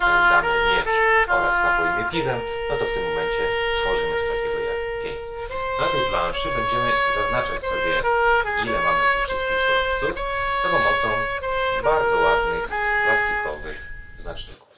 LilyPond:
\new Staff \with { instrumentName = "oboe" } { \time 4/4 \tempo 4 = 142 f'4 ais'4 a'4 f'4~ | f'4 ais'2.~ | ais'1~ | ais'4 c''2 cis''4~ |
cis''2 c''4 ais'4 | gis'8 cis''4. c''2 | cis''2. c''4 | ais'2 gis'2 | }